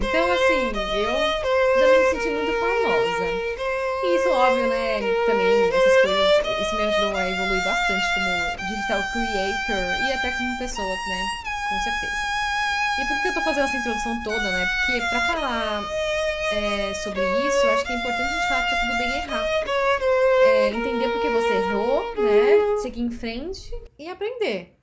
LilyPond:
\new Staff \with { instrumentName = "violin" } { \time 4/4 \tempo 4 = 84 c''4 dis''4 c''4 ais'4~ | ais'4 c''2 ais'4 | c''8 d''8 dis''4 f''2 | g''2. ais''4 |
gis''1 | fis''4 f''8 dis''2~ dis''8 | cis''4 f''2 dis''8 cis''8 | c''4 ais'2 gis'4 | }